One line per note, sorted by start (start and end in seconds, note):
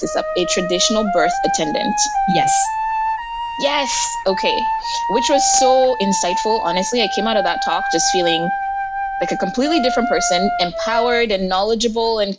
0.00 1.05 D#5
1.05 1.31 F5
1.31 1.58 G5
1.60 2.14 G#5
2.14 2.63 G5
2.63 3.17 A5
3.17 4.24 A#5
4.27 4.81 A5
4.81 5.32 A#5
5.32 5.86 G5
5.88 6.95 A5
6.95 9.63 G5
9.63 10.70 F5
10.70 11.24 E5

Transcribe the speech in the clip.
this up, a traditional birth attendant. Yes. Yes. Okay. Which was so insightful. Honestly, I came out of that talk just feeling like a completely different person, empowered and knowledgeable and